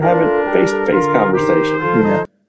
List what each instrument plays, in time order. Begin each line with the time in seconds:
0.00 tuba A#3, trombone D4, horn F4, trumpet A#4
0.21 tuba A3
0.44 tuba G3, horn G4
0.69 horn A4
0.89 tuba D3, trombone F4, horn A#4
1.34 tuba D#3, trombone G4, trumpet C5
1.80 tuba F3, trombone F4, horn A4
2.03 trombone D#4